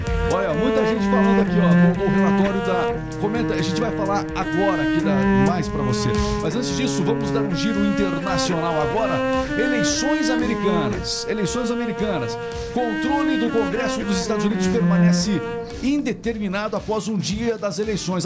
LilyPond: \new Staff \with { instrumentName = "cello" } { \time 4/4 \tempo 4 = 122 ais4 a4 g4 f4 | g4 ais4 dis2~ | dis4 dis'4~ dis'16 g4 gis8.~ | gis4~ gis16 cis2 cis'8.~ |
cis'8. c'8 ais4 c'4 d'8.~ | d'16 dis'4 gis4 ais4.~ ais16~ | ais2 dis'4. cis'8 | c'8 ais8 gis8 fis8 f4 ais4 | }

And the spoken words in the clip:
Olha, muita gente falando aqui, ó, do, do relatório da. Comenta, a gente vai falar agora aqui da, mais pra você. Mas antes disso, vamos dar um giro internacional agora. Eleições americanas. Eleições americanas. Controle do Congresso dos Estados Unidos permanece indeterminado após um dia das eleições.